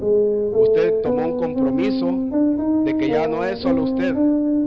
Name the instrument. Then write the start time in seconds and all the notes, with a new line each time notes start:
tuba
0.00 G#3
0.52 A3
1.04 B3
1.55 C4
2.31 D4
2.57 D#4
3.08 A#3
3.63 C4
4.14 D4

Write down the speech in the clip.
usted tomó un compromiso de que ya no es solo usted,